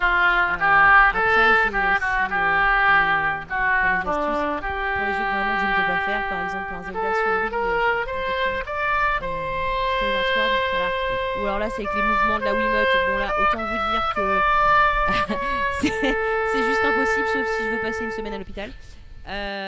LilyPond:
\new Staff \with { instrumentName = "oboe" } { \time 4/4 \tempo 4 = 104 f'4 g'4 a'4 g'8 fis'8 | g'2 fis'4 d'4 | g'1 | a'4 ais'4 c''4 d''4 |
c''1~ | c''8 d''4 c''4. d''8 e''8~ | e''8 d''2 cis''4 a'8~ | a'1 | }